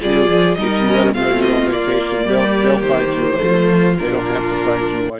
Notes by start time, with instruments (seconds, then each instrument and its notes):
0.00 cello G3, viola F4, violin G#4 D5
0.27 cello F3
0.54 cello G3, viola D#4, violin A#4 D#5
0.85 viola C#4
1.14 cello A3, viola C4, violin F4 F5
1.41 violin D#5
1.70 viola A#3, cello A#3, violin D5
2.25 cello G3, violin G4
2.81 cello D#3, violin C5
3.37 cello F3, viola A3
3.44 violin F4
3.97 cello A#2, viola D4, violin A#4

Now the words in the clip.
you if you let them know you're on vacation. They'll they'll find you later. They don't have to find you while